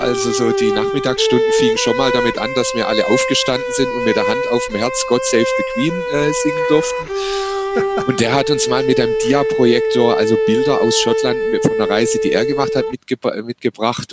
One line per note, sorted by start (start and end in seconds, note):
0.00 1.17 G4
1.17 1.75 A4
1.75 2.34 B4
2.36 3.51 C5
3.51 4.69 B4
4.70 5.87 C5
5.87 7.05 B4
7.07 8.22 G4
8.22 12.93 A4